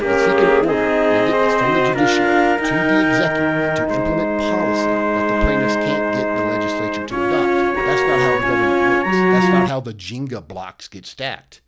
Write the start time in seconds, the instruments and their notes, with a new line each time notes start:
0.00 cello A#3, horn C#4, trumpet G4, clarinet A#4
0.34 clarinet G#4
0.64 cello C4, horn D#4, trumpet G#4, clarinet D#5
1.29 horn G#4, trumpet C5
1.63 horn F#4
1.93 cello D4, horn F4, trumpet A#4, clarinet F5
2.57 horn D#4, cello D#4, clarinet G5
3.24 cello D#3
3.87 cello G#3, trumpet C5, clarinet G#5
7.10 cello C#4, horn F4, trumpet C#5
7.75 cello A#3, horn F#4, clarinet A#5
8.09 cello B3
8.40 cello C#4, horn F4, clarinet G#5
9.02 cello F#3, horn F#4, clarinet A#5
9.38 horn F4